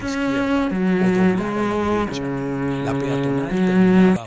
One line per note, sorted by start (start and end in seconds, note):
0.01 0.70 C#4
0.70 1.38 F#3
1.38 2.07 G#3
2.09 3.49 C#3
3.49 4.16 F#3